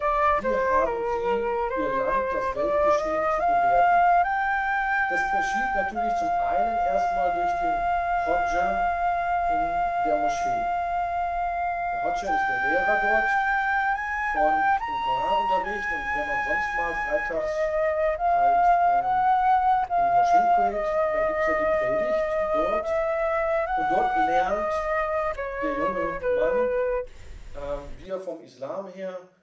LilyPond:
\new Staff \with { instrumentName = "flute" } { \time 4/4 \tempo 4 = 71 d''8 c''8 ais'4 c''4 d''8 dis''8 | f''4 g''2 f''4~ | f''1~ | f''2~ f''8 g''4.~ |
g''8 gis''8 g''8 ais''4 gis''4.~ | gis''8 dis''4 f''4 fis''4 f''8~ | f''8 dis''2~ dis''8 e''4 | fis''4 dis''4 cis''4 b'4 | }